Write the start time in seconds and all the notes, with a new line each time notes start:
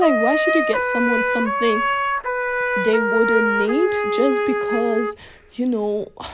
0.00 D#5
0.73 B4
1.45 C#5
2.24 B4
2.93 A#4
3.68 G#4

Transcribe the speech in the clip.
like why should you get someone something they wouldn't need just because you know,